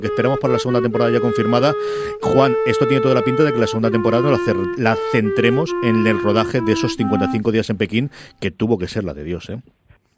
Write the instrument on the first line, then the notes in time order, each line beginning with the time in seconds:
clarinet
0.00 G#4
0.42 A4
0.65 F#4
0.90 G#4
2.19 A4
3.81 G4
3.91 F4
4.80 A4
5.21 G4
5.65 F4
6.53 E4
6.95 C4